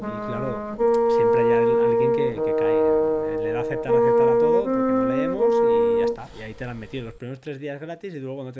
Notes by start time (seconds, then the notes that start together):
0.00 G#3
0.77 A#3
2.35 D#3
3.86 A#3
4.63 C4
5.37 A#3